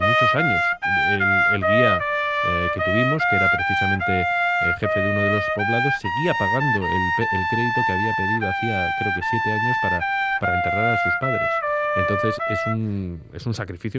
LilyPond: \new Staff \with { instrumentName = "trumpet" } { \time 4/4 \tempo 4 = 150 dis''4 f''4 g''4 f''4 | dis''4 d''2 dis''4 | f''4 g''4 f''2 | dis''2 g''4 ais''4~ |
ais''8 a''8 ais''4 a''2~ | a''4 g''2 a''4~ | a''4 g''4 f''2 | e''4 d''2 e''4 | }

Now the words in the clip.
muchos años. El, el guía eh, que tuvimos, que era precisamente eh, jefe de uno de los poblados, seguía pagando el, el, crédito que había pedido hacía creo que siete años para, para enterrar a sus padres. Entonces es un, es un sacrificio